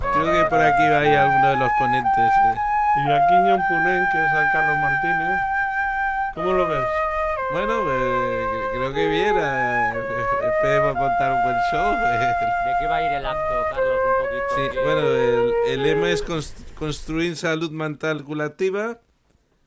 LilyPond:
\new Staff \with { instrumentName = "flute" } { \time 4/4 \tempo 4 = 118 cis''8 dis''8 f''4 g''4 gis''4 | g''4 gis''4 f''4 g''4~ | g''1~ | g''8 dis''2 c''4.~ |
c''4. gis'4 gis''4 cis''8~ | cis''8 dis''4 f''2~ f''8~ | f''2 dis''4 c''4 | cis''4 c''8 ais'4. gis'4 | }